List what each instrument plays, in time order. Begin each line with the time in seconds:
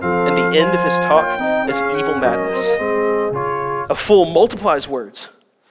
0.00 tuba F3, trombone C4, horn A4, trumpet F5
0.55 trombone F4, horn C5, trumpet G#5
1.12 tuba A#3, horn C#5, trumpet G5
1.38 tuba C4, trombone D#4, horn D#5
1.63 tuba C#4, horn G#4, trumpet F5
1.69 trombone C#4
1.94 trumpet F#5
2.22 tuba F#3, horn A#4, trumpet D#5
2.51 trombone C4
2.63 trombone A#3
2.77 tuba G#3, trombone C4, horn G#4
3.31 tuba C#3, trombone F4, trumpet C#5